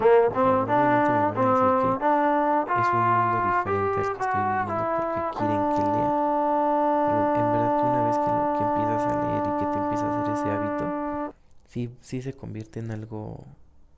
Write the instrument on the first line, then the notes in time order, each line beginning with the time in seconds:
trombone
0.00 A#3
0.34 C4
0.67 D4
1.35 C4
2.00 D4
2.68 F4
3.65 G4
4.18 F#4
4.67 E4
5.38 D4